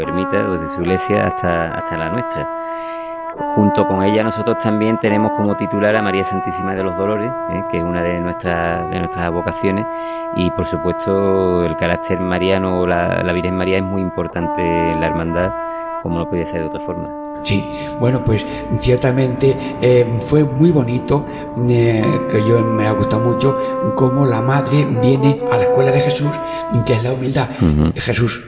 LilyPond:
\new Staff \with { instrumentName = "trombone" } { \time 4/4 \tempo 4 = 71 cis'4 fis'4 e'2 | d'4 e'4 d'8 e'8 fis'4 | e'2 fis'4 e'4~ | e'1~ |
e'4 d'4 e'4 d'4~ | d'1~ | d'2 c'2~ | c'4. b16 a16 b4 e'4 | }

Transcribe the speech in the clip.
ermita o desde su iglesia hasta, hasta la nuestra. Junto con ella nosotros también tenemos como titular a María Santísima de los Dolores, ¿eh? que es una de nuestras, de nuestras vocaciones, y por supuesto el carácter mariano o la, la Virgen María es muy importante en la hermandad, como no podía ser de otra forma. Sí, bueno, pues ciertamente eh, fue muy bonito, eh, que yo me ha gustado mucho, cómo la madre viene a la escuela de Jesús, que es la humildad. Jesús,